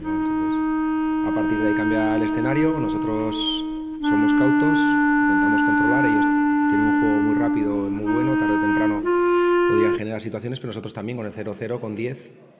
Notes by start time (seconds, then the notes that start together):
0.00 D#4
3.99 D4
8.02 D#4
9.01 F4